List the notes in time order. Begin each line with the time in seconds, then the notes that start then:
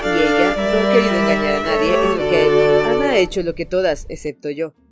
0.00 D4 A4 D5 F5
0.55 G3 A#4 E5
1.65 A3 A4 C#5
1.90 G4
2.16 D3 F#4 A4 D5